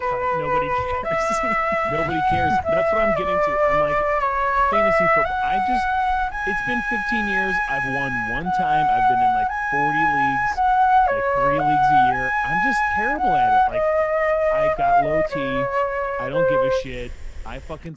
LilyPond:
\new Staff \with { instrumentName = "flute" } { \time 4/4 \tempo 4 = 114 b'2 e''2 | fis''4 e''4 d''2 | cis''4 e''4 fis''2 | gis''1 |
fis''2 gis''2 | fis''4 cis''4 fis''4 gis''4~ | gis''4 fis''4 dis''2 | f''8 dis''8 cis''2 c''4 | }